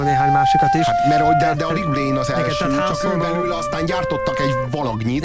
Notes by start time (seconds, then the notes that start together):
0.00 G5
0.77 F5
1.55 D5
3.88 C5